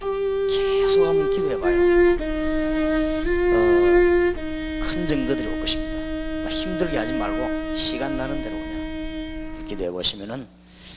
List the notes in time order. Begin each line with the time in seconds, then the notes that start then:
0.00 G4
1.63 F4
2.19 D#4
3.25 F4
4.35 D#4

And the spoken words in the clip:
계속 한번 기도해봐요. 어, 큰 증거들이 올 것입니다. 막 힘들게 하지 말고 시간 나는 대로 그냥 기도해 보시면은